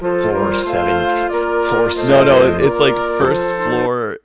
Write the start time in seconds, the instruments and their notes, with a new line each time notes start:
0.00 bassoon F3, clarinet F4, oboe A4, flute C5
0.33 bassoon G3, oboe A#4
0.64 bassoon A3, oboe C5, flute F5
1.28 bassoon A#3, oboe A#4, flute D5
1.94 bassoon A3, oboe C5, flute D#5
2.59 bassoon A#3, oboe A#4, flute D5
3.23 bassoon F3, oboe A4, flute C5
3.58 clarinet D#4